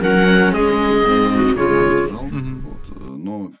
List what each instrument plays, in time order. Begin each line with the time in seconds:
0.00 cello F#3, viola C#4, clarinet A#4, oboe F#5
0.52 cello G#3, clarinet G#4, oboe D#5
1.05 cello G#2, viola C4
1.34 clarinet F#4
1.54 cello C#3, viola G#3, clarinet F4, oboe C#5